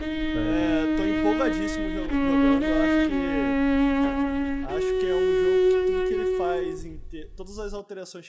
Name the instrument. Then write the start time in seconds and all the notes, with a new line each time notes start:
viola
0.00 D#4
2.10 C#4
2.61 D#4
3.09 C#4
4.70 F#4